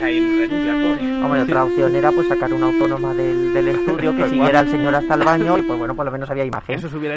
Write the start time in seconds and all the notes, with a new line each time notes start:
0.00 E4
0.49 D4
0.98 C4
1.48 F4
2.45 E4
2.97 F4
4.01 C4
4.50 D4
4.99 E4